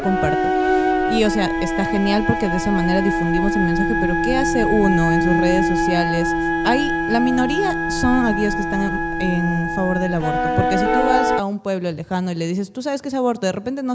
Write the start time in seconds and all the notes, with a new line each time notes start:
0.00 D#4 F#4 B4 F#5
1.20 E4 G#5
3.60 E3
10.20 B3 D#4 F#5
10.81 A4